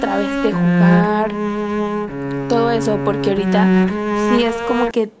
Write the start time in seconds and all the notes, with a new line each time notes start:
0.00 C#4
0.52 F3
1.06 G#3
2.08 C#3
3.36 F#3
3.89 G#3
4.40 A#3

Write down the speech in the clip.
través de jugar, todo eso, porque ahorita sí es como que